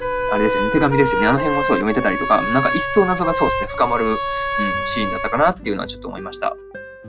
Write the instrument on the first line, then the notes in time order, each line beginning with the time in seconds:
oboe
0.00 B4
0.90 A#4
1.36 C5
1.85 C#5
3.22 C5
3.66 C#5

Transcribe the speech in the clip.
あれですよね、手紙ですよね。あの辺をそう読めてたりとか、なんか一層謎がそうですね、深まる、うん、シーンだったかなっていうのはちょっと思いました。